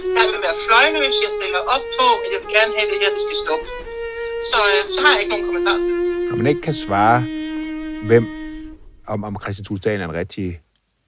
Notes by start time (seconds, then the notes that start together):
0.00 F#4
0.32 G#4
1.73 A#4
2.43 G#4
3.48 A#4
3.66 B4
3.85 A#4
4.52 G#4
4.87 F#4
5.22 F4
6.62 D#4